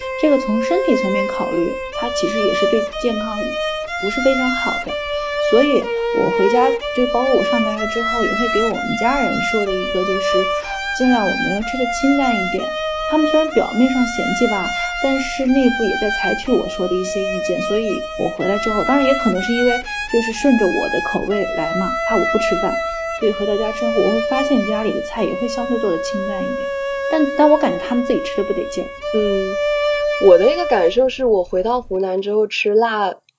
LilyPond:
\new Staff \with { instrumentName = "violin" } { \time 4/4 \tempo 4 = 62 c''2 d''4 dis''4 | f''4 d''4 ais'4 d''4 | e''4 f''4 d''4 g''4 | f''4 dis''4 f''2 |
g''4 dis''2 e''4 | fis''8 gis''16 a''16 gis''4 e''2 | d''2 cis''2~ | cis''2 d''2 | }